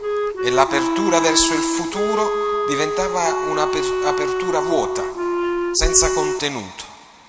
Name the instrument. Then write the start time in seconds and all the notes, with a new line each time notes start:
clarinet
0.00 G#4
0.34 F#4
0.66 E4
1.92 G#4
3.21 F#4
5.14 F4
5.77 F#4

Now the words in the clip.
E l'apertura verso il futuro diventava un'apertura vuota, senza contenuto